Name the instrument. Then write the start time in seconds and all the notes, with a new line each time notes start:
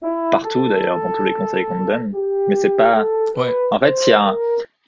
horn
0.02 E4
0.43 A4
2.12 G4
2.93 A4
3.34 B4
3.80 C5
4.23 A#4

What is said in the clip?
partout, d'ailleurs, dans tous les conseils qu'on te donne. Mais c'est pas. Ouais. En fait, il y a.